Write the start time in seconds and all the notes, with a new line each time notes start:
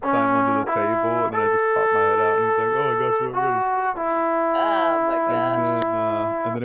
0.03 C#4
0.67 E4
1.32 A4
3.33 F#4
3.96 E4